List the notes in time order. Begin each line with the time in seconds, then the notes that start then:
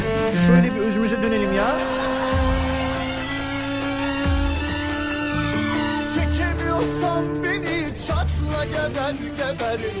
0.00 A3
0.33 F3
0.66 C4
3.25 C#4
4.58 D4
6.52 D3